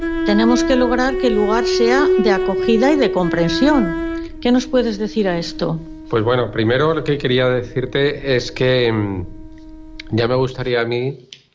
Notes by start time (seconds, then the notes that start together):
0.00 E4
1.07 F#4
3.21 E4
4.27 D#4